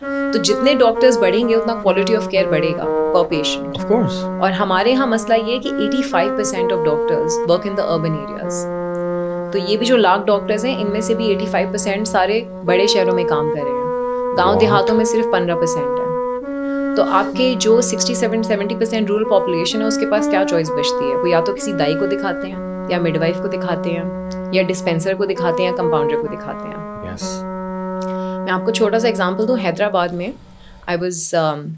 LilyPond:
\new Staff \with { instrumentName = "bassoon" } { \time 4/4 \tempo 4 = 64 cis'8 c'8 ais8 gis8 fis8 f8 dis8 cis8 | fis4 gis4 cis'8 c'8 ais4 | gis4 f2 fis4~ | fis4. ais4 b4 ais8~ |
ais8 b4 cis'4 fis4.~ | fis8 b8 cis'8 d'8 b4 cis'4 | fis2. b8 ais8 | gis4 fis2. | }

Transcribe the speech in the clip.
تو جتنے ڈاکٹرز بڑھیں گے اتنا کوالٹی آف کیئر بڑھے گا پر پیشنٹ اور ہمارے یہاں مسئلہ یہ ہے کہ eighty five percent of doctors work in the urban areas تو یہ بھی جو لاکھ ڈاکٹرز ہیں ان میں سے بھی ایٹی فائیو پرسینٹ سارے بڑے شہروں میں کام کر رہے ہیں۔ گاؤں دیہاتوں میں صرف پندرہ پرسینٹ ہے تو آپ کے جو sixty seven seventy percent rural population ہے اس کے پاس کیا چوائس بچتی ہے؟ وہ یا تو کسی دائی کو دکھاتے ہیں یا مڈ وائف کو دکھاتے ہیں یا ڈسپینسر کو دکھاتے ہیں یا کمپاؤنڈر کو دکھاتے ہیں۔ Yes. میں آپ کو چھوٹا سا اگزامپل دوں حیدرآباد میں۔ آئی واز